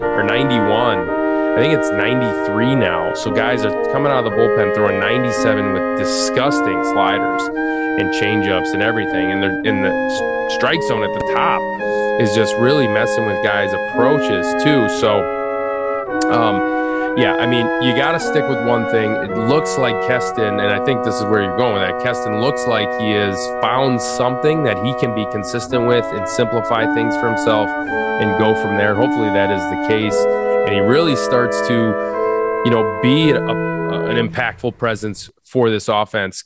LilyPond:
<<
  \new Staff \with { instrumentName = "trumpet" } { \time 4/4 \tempo 4 = 56 ais'2. dis''4~ | dis''2 f''4 g''4~ | g''4 gis''4 ais''4 gis''4~ | gis''2 e''4 fis''4 |
gis''4 fis''4 e''4 dis''4~ | dis''1 | e''4 fis''4 g''4 fis''4 | e''4 d''4 c''4 b'4 | }
  \new Staff \with { instrumentName = "horn" } { \time 4/4 f'4 g'2 gis'4 | c''2 ais'2~ | ais'4 c''4 cis''4 c''4~ | c''4 dis''4 cis''4 b'4~ |
b'4 cis''4 ais'4 b'4~ | b'1 | a'1 | b'2~ b'8 a'4 gis'8 | }
  \new Staff \with { instrumentName = "trombone" } { \time 4/4 d'4 dis'2. | gis'2 f'4 dis'4~ | dis'1~ | dis'4 gis'2 fis'4 |
e'4 cis'4 fis'2~ | fis'1 | e'4 d'4 a4 d'4 | b4 e'2. | }
  \new Staff \with { instrumentName = "tuba" } { \time 4/4 ais4 dis'4. cis'8 c'8 ais8 | gis8 ais8 c'4 d'4 dis'4~ | dis'8 d'8 c'8 ais8 gis8 g8 gis4~ | gis4 c'4 cis'4 dis'4 |
e'4 ais4 fis4 b4~ | b1 | cis'4 d'4 cis'4 d'4 | gis2 a4 e4 | }
>>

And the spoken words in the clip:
or 91. I think it's 93 now. So guys are coming out of the bullpen throwing 97 with disgusting sliders and changeups and everything. And they're in the strike zone at the top is just really messing with guys' approaches too. So, um, yeah, I mean, you got to stick with one thing. It looks like Keston, and I think this is where you're going with that. Keston looks like he has found something that he can be consistent with and simplify things for himself and go from there. And hopefully that is the case and he really starts to, you know, be a, a, an impactful presence for this offense.